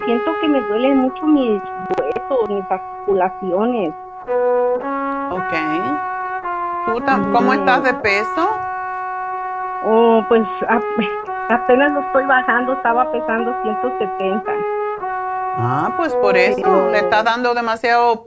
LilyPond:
\new Staff \with { instrumentName = "trombone" } { \time 4/4 \tempo 4 = 112 gis'2 fis'2~ | fis'1 | b4 cis'4 fis'2 | f'4 cis'2 fis'4~ |
fis'1 | gis'4 fis'2. | dis'4 fis'2 gis'4 | fis'2 b4 gis'4 | }